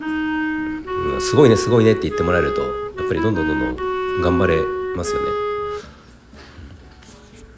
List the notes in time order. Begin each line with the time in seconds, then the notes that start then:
0.00 D#4
0.84 F#4
2.07 G#4
2.94 F#4
3.13 E4
3.32 D#4
3.74 F#4
5.01 G#4